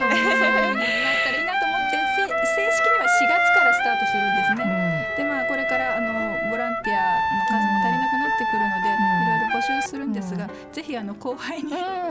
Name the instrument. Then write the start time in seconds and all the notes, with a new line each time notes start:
trumpet
0.00 C5
0.74 E5
1.52 G5
2.29 E5
3.03 F5
3.78 G5
4.57 E5
6.83 A5
9.49 G5